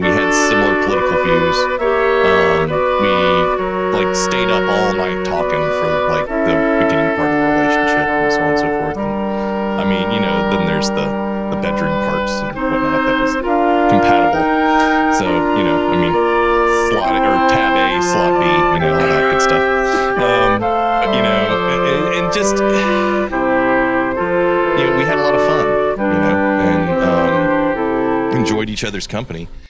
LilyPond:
<<
  \new Staff \with { instrumentName = "flute" } { \time 4/4 \tempo 4 = 67 d''2 e''4 d''4 | cis''2 d''4 e''4 | fis''2 g''2~ | g''2. f''4 |
g''4 ais''2 g''4 | a''4 g''2 f''8 e''8 | d''2 c''2 | d''4 b'4 c''4 a'4 | }
  \new Staff \with { instrumentName = "oboe" } { \time 4/4 a'4 b'4 cis''4 b'4 | ais'2 b'4 a'4~ | a'2 ais'2~ | ais'4 b'4 c''4 ais'4~ |
ais'2 d''4 c''4~ | c''8 d''8 e''4. d''8 c''4~ | c''4 b'4 g'4 a'4~ | a'4 g'2. | }
  \new Staff \with { instrumentName = "clarinet" } { \time 4/4 fis'2 g'4 fis'4~ | fis'2. e'4 | d'1~ | d'2 dis'4 f'4 |
dis'4 f'2 e'4 | f'4 g'2 a'4~ | a'4 g'8 f'8 e'4 f'4 | fis'4 d'4 c'8 d'8 e'4 | }
  \new Staff \with { instrumentName = "bassoon" } { \time 4/4 d'4 b4 ais4 b4 | fis2 b4 cis'4 | d'4 d4 g2~ | g2 c'4 d'4 |
dis'4 d'4 ais4 c'4 | f4 c'4. b8 a8 g8 | f4 g4 c4 f8 e8 | d4 g4 e4 c4 | }
>>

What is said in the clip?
We had similar political views. Um, we like stayed up all night talking for like the beginning part of the relationship and so on and so forth. And I mean, you know, then there's the the bedroom parts and whatnot that was compatible. So, you know, I mean, slot or tab A, slot B, you know, all that good stuff. Um, but you know, a- and just you know, we had a lot of fun, you know, and um enjoyed each other's company